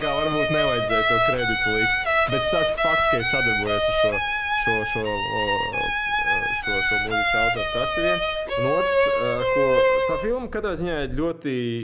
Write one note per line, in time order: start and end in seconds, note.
0.00 0.89 D#5
0.89 1.35 E5
1.38 2.05 F#5
2.05 2.28 E5
2.28 2.74 D#5
2.77 3.19 E5
3.19 3.65 F#5
3.66 4.11 D#5
4.11 5.03 G#5
5.05 5.72 A#5
5.72 6.62 G#5
6.62 7.08 F#5
7.10 7.55 F5
7.55 8.47 D#5
8.49 9.38 C#5
9.38 10.30 C5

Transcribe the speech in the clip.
kā varbūt nevajadzēja to kreditu likt. Bet tas fakts, ka ir sadarbojies ar šo, šo, šo, šo, šo mūzikas autoru, tas ir viens. Un otrs, ar ko tā filma katrā ziņā ir ļoti,